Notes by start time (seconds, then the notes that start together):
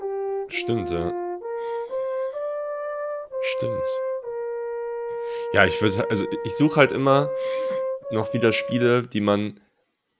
0.00 G4
0.52 F4
1.41 A#4
1.89 C5
2.33 D5
3.30 C5
4.23 A#4
7.07 C5
8.02 C#5